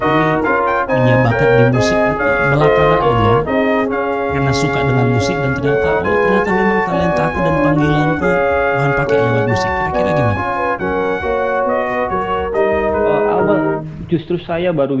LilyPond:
<<
  \new Staff \with { instrumentName = "trumpet" } { \time 4/4 \tempo 4 = 139 dis''4 f''8 g''8 gis''4 g''4 | gis''4 f''4 dis''4 cis''4 | dis''4 f''2.~ | f''4 fis''4 gis''4 a''4 |
gis''2 fis''4 f''4~ | f''4 fis''4 a''4 gis''4~ | gis''4 fis''2 dis''4 | cis''4 dis''4 b'4 ais'4 | }
  \new Staff \with { instrumentName = "horn" } { \time 4/4 ais'2 c''4 cis''4 | dis''4 cis''4 c''4 ais'4 | gis'1~ | gis'4 cis''4 b'4 a'4 |
d''4 cis''4 a'8 b'8 cis''4~ | cis''2. d''4 | cis''8 b'8 ais'4 cis''4. b'8 | ais'2~ ais'8 gis'4 g'8 | }
  \new Staff \with { instrumentName = "trombone" } { \time 4/4 fis'4 f'4 dis'4 ais'4 | gis'2 f'2 | dis'4 cis'2.~ | cis'4. dis'8 f'4 fis'4~ |
fis'4 f'4 fis'4 gis'4~ | gis'4 cis'4 fis'2 | f'4 cis'4 fis'2~ | fis'4 dis'2. | }
  \new Staff \with { instrumentName = "tuba" } { \time 4/4 dis'4 cis'4 c'4 ais4 | c'4 cis'4 a4 ais4 | c'4 cis'4 cis2 | cis'4 a4 gis4 fis4 |
cis'8 b8 cis'8 d'4. cis'4~ | cis'4 a8 gis8 fis4 b4 | cis'4 fis4 ais4 b4 | fis4 g4 gis4 dis4 | }
>>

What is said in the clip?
aku nih punya bakat di musik atau belakangan aja karena suka dengan musik dan ternyata oh ternyata memang talenta aku dan panggilanku Tuhan pakai lewat musik. Kira-kira gimana? Uh, awal justru saya baru